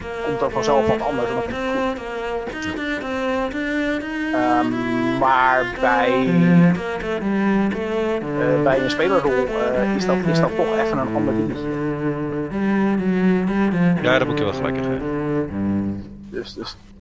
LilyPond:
\new Staff \with { instrumentName = "cello" } { \time 4/4 \tempo 4 = 120 ais4 a4 ais4 c'4 | ais4 dis'8 d'8 c'4 d'4 | dis'4. e'4 f'4 c'8~ | c'8 f4 ais8 a8 g4 a8~ |
a8 d4 d'8 cis'8 b8 a8 g8 | fis8 e8 a4 a,4 d4~ | d4 g4 fis4 g8 f8 | dis8 d8 c4 d4 g,4 | }